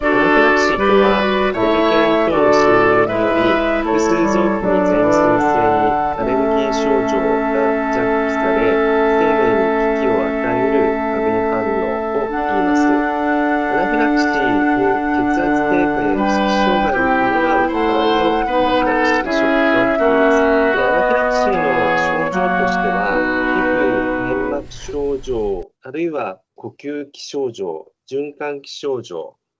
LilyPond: <<
  \new Staff \with { instrumentName = "flute" } { \time 4/4 \tempo 4 = 78 d''2 e''4 d''4 | e''4 cis''4 d''4 fis''4 | e''1~ | e''1 |
fis''1~ | fis''4 g''2 fis''4~ | fis''4 e''2 dis''4 | cis''2 b'2 | }
  \new Staff \with { instrumentName = "oboe" } { \time 4/4 a'4 b'4 cis''4 a'4 | b'4 a'2.~ | a'1~ | a'1~ |
a'1~ | a'4 b'4 g'4 c''4 | b'8 a'8 gis'4 fis'2 | gis'4 fis'2. | }
  \new Staff \with { instrumentName = "clarinet" } { \time 4/4 fis'4 g'8 fis'8 e'4 fis'4 | e'2 d'2 | cis'1~ | cis'1 |
d'1~ | d'2 e'2 | dis'4 e'4 cis'4 b4~ | b4 ais4 dis'2 | }
  \new Staff \with { instrumentName = "bassoon" } { \time 4/4 d'4 g4 a4 d4 | gis4 a8 g8 fis8 e8 d4 | a1~ | a1 |
d'1 | d4 g4 c'8 b8 a4 | b4 cis'4 ais4 b4 | e4 fis4 b,2 | }
>>